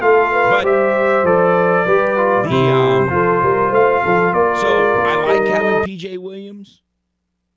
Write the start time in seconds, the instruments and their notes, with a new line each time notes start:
0.00 tuba A3, trombone F4, horn A4, trumpet F5
0.32 horn B4
0.62 tuba G3, trombone G4, horn C5, trumpet E5
1.23 tuba F3, trombone A4, trumpet D5
1.85 tuba G3, trombone G4, horn B4
2.17 trombone F4
2.44 tuba C3, trombone E4, horn G4
2.51 trumpet C5
3.09 tuba F3, trombone F4, horn A4
3.42 tuba G3, horn A#4
3.70 tuba A3, horn C5, trumpet F5
4.03 tuba F3, horn A4
4.32 tuba A#3, horn A#4, trumpet D5
4.64 tuba G#3
4.95 tuba A#3
5.25 tuba G3, trombone D#4, trumpet D#5
5.57 horn A4